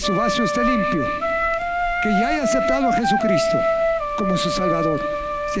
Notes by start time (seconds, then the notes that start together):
0.01 D5
1.20 E5
1.58 F5
2.40 E5
2.80 F5
3.02 G5
3.19 E5
3.99 D5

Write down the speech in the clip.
su vaso esté limpio, que ya haya aceptado a Jesucristo como su Salvador. Y